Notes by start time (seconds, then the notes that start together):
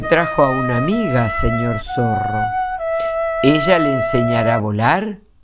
0.01 D#5
0.90 E5
1.86 F#5
2.78 E5